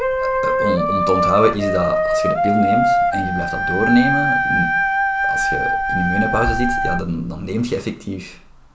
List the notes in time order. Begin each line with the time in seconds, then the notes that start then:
0.00 C5
0.76 D5
1.58 D#5
2.35 F5
3.11 G5